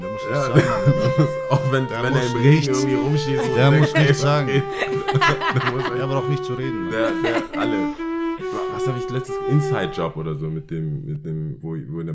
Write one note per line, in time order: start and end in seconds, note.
0.00 1.75 C5
1.75 2.63 A#4
2.66 3.08 D4
3.08 3.96 A4
4.00 5.74 G4
5.74 6.61 F#4
6.61 7.50 E4
7.50 7.94 D4
7.98 8.39 E4
8.39 9.26 F#4
9.26 10.15 G4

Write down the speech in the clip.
Der muss nicht Ja, sagen, Mann. der muss, auch wenn, Der wenn er im Regen nichts- irgendwie rumschießt. wo der du muss nichts sagen. der braucht nicht zu reden, Mann. der, der, alle. Wa- Was habe ich letztes Inside-Job oder so mit dem, mit dem, wo, wo eine